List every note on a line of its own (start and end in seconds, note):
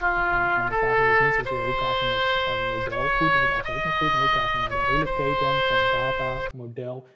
0.00 0.70 F4
0.70 1.43 A4
1.45 2.89 C5
2.90 3.63 C#5
3.64 4.70 D#5
4.70 5.05 C#5
5.05 6.49 C5